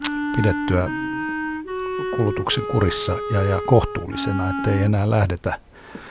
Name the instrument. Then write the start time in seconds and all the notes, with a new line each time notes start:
clarinet
0.00 D4
0.83 D#4
1.64 F#4
2.47 G#4
4.07 C#4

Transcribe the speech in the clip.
pidettyä kulutuksen kurissa ja, ja kohtuullisena, että ei enää lähdetä–